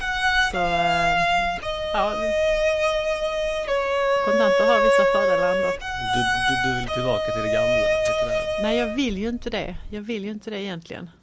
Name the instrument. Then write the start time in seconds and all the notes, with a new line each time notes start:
violin
0.00 F#5
0.53 F5
1.62 D#5
3.67 C#5
5.80 F#5
6.87 D#5